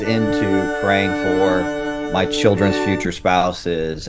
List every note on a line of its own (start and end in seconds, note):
0.00 2.54 D4
0.00 1.03 D4
0.00 3.08 A4
0.00 2.55 F#5
1.04 2.55 D3
2.55 3.06 D4
2.55 3.06 F#4
2.55 3.06 A5